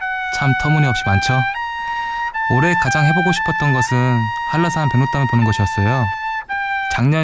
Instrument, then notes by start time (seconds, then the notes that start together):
trumpet
0.00 F#5
1.03 G5
1.54 A#5
2.33 A5
2.85 G5
3.35 A5
3.87 A#5
5.40 A5
6.48 G5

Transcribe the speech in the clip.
참 터무니없이 많죠? 올해 가장 해보고 싶었던 것은 한라산 백록담을 보는 것이었어요. 작년